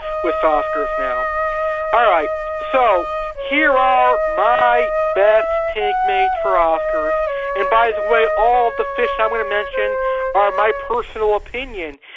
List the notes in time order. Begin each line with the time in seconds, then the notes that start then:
0.00 D#5
3.35 C#5
3.94 D#5
5.13 E5
5.77 F#5
6.35 E5
6.70 D#5
7.26 C#5
7.89 D#5
8.51 C#5
9.72 C5
10.33 C#5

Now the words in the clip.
with Oscars now. All right, so here are my best tank mates for Oscars. And by the way, all of the fish I'm going to mention are my personal opinion.